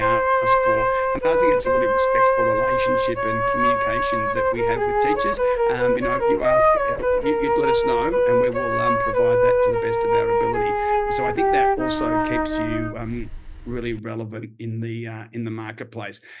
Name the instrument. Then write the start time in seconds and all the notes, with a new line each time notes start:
flute
0.00 C5
1.21 B4
1.64 C5
3.15 C#5
4.35 C5
4.56 A#4
4.76 G#4
5.15 C#5
5.37 B4
5.56 A#4
5.78 B4
6.01 C#5
6.19 A#4
6.41 D#5
6.77 C#5
7.01 B4
7.22 A#4
8.10 B4
8.53 C#5
9.13 B4
9.72 A#4
10.53 G#4
11.36 G4
11.77 D#4